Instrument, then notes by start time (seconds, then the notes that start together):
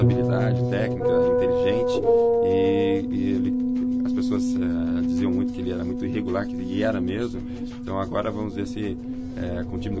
tuba
0.00 B2
0.99 B3
2.03 A#3
3.00 B3